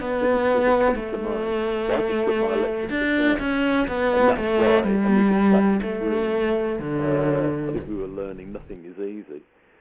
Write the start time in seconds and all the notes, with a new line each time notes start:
0.00 B3
0.95 A3
2.89 D4
3.39 C#4
3.88 B3
4.36 A3
4.83 G3
5.82 A3
6.79 D3